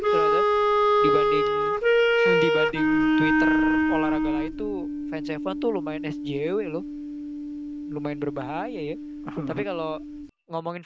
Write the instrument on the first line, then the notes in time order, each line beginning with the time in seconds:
clarinet
0.00 G#4
1.81 A#4
2.73 D#4
4.49 D4